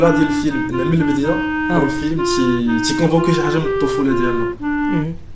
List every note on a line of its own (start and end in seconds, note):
0.00 0.46 D4
0.46 0.70 D#4
0.70 0.94 F4
0.95 1.20 D4
1.20 2.14 D#4
2.14 2.63 F4
2.63 3.11 D#4
3.14 3.60 F4
3.60 4.06 G4
4.06 4.54 F4
4.59 5.05 D4